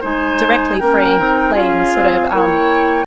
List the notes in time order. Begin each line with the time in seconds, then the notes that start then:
0.00 G#3 D#4 C5 G#5
0.79 A#3 C#4 A#4 G5
1.18 C4 D#4
1.54 C#4 F4 G#4 F5
1.93 C4
2.29 A#3 E4 C#5 G5